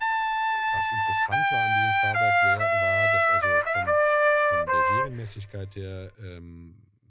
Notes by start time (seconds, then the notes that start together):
0.00 A5
1.31 G5
2.14 F5
2.59 E5
3.41 D5
3.65 E5
3.74 F5
3.86 D5
4.67 C5